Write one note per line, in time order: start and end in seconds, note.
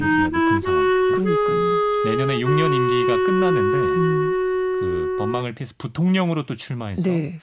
0.00 0.29 D#4
0.30 0.60 E4
0.61 1.22 F#4
1.22 2.42 G#4
2.42 5.45 F#4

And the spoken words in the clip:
인기가 높은 상황이고 그러니까요. 내년에 6년 임기가 끝나는데 음, 그 법망을 피해서 부통령으로 또 출마해서 네.